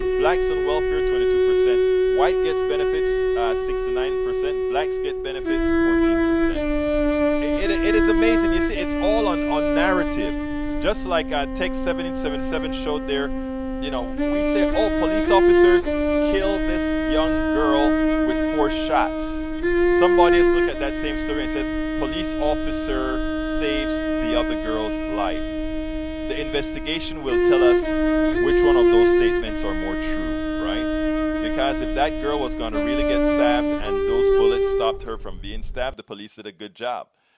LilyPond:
\new Staff \with { instrumentName = "viola" } { \time 4/4 \tempo 4 = 55 fis'1~ | fis'4 e'4 d'4 e'4 | d'2 c'2~ | c'4 d'8 dis'8 f'8 d'8 dis'4~ |
dis'2 f'4 dis'4~ | dis'1~ | dis'4 f'8 dis'8 f'4 dis'4~ | dis'2 d'4 g'4 | }